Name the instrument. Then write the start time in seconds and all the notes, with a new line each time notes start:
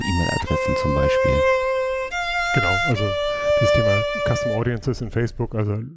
violin
0.00 A#5
0.46 C5
2.10 F5
2.94 D5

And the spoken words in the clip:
E-Mail-Adressen zum Beispiel. Genau, also das Thema Custom Audiences in Facebook, also